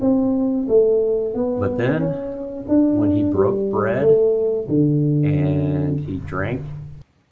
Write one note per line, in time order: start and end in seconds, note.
0.00 0.67 C4
0.68 1.34 A3
1.34 1.98 B3
1.98 2.65 C#4
2.68 3.33 D4
3.33 4.00 G3
4.00 4.67 A3
4.68 6.01 D3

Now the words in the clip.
But then, when he broke bread and he drank